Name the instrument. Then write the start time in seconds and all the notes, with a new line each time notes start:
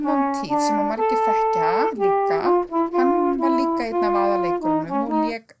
saxophone
0.00 C#4
0.46 D4
0.96 A4
1.95 G4
2.40 F4
2.68 E4
2.89 F4
3.35 E4
3.87 F4
4.59 D#4
4.86 C#4
5.07 D#4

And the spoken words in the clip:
Monteith sem að margir þekkja líka. Hann var líka einn af aðaleikurunum og leik